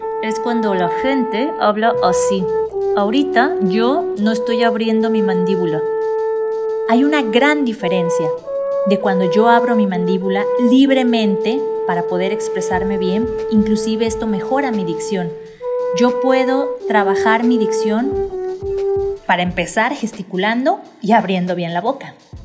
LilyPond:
\new Staff \with { instrumentName = "horn" } { \time 4/4 \tempo 4 = 100 a'2. b'4 | a'8 g'8 fis'2 b'4 | a'1~ | a'4 b'4 cis''4 b'4~ |
b'8 a'8 b'4 a'2~ | a'1~ | a'2 b'2 | g'4 a'4 g'8 fis'8 g'4 | }